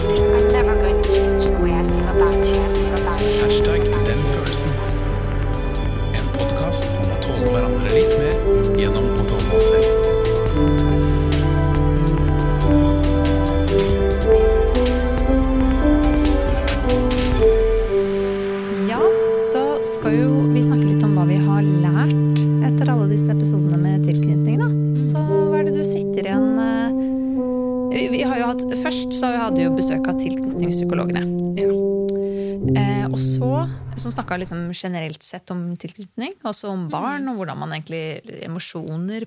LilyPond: \new Staff \with { instrumentName = "tuba" } { \time 4/4 \tempo 4 = 57 gis4 g8 f8 g4 gis4 | cis2 cis'4 b8 a8 | g4 a4 d2 | d'4 g8 a8 b8 c'8 d'8 cis'8 |
b8 a8 g4 a4 d4~ | d1 | g4 c'4 b2 | c'4 f4 g4 c4 | }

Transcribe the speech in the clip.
Podkast om å tåle hverandre litt mer gjennom å tåle oss selv. Ja, da skal jo vi snakke litt om hva vi har lært etter alle disse episodene med tilknytning. da. Så hva er det du sitter igjen eh, vi, vi har jo hatt, Først så hadde vi jo besøk av tilknytningspsykologene. Eh, og så, som snakka liksom generelt sett om tilknytning, også om barn, og hvordan man egentlig emosjoner